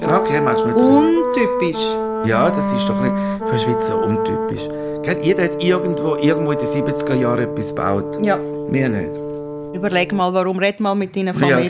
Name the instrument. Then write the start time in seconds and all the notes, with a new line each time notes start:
bassoon
0.00 A3
1.12 B3
1.72 A3
2.30 G3
3.39 A3
4.54 D3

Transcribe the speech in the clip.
Ja. Okay, machst du mir jetzt Untypisch. Ja, das ist doch ein für Schweizer untypisch. Gell? Jeder hat irgendwo, irgendwo in den 70er Jahren etwas gebaut. Ja. Wir nicht. Überleg mal, warum red mal mit deiner Ja, Familie.